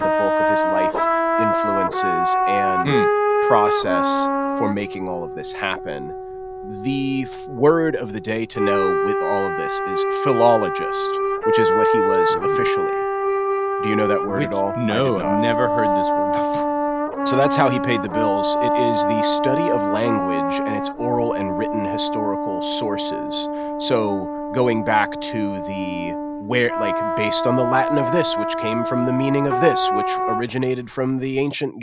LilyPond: \new Staff \with { instrumentName = "trombone" } { \time 4/4 \tempo 4 = 63 dis'4 e'4 fis'4 gis'4 | cis'4 fis'2.~ | fis'4 g'2. | a'4 g'2 e'4 |
d'2 cis'4 d'4~ | d'4 cis'4 d'2~ | d'1 | e'2. fis'4 | }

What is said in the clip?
the bulk of his life influences and Hmm. process for making all of this happen. The f- word of the day to know with all of this is philologist, which is what he was Ooh. officially. Do you know that word at all? No. I've never heard this word before. So that's how he paid the bills. It is the study of language and its oral and written historical sources. So going back to the where like based on the Latin of this, which came from the meaning of this, which originated from the ancient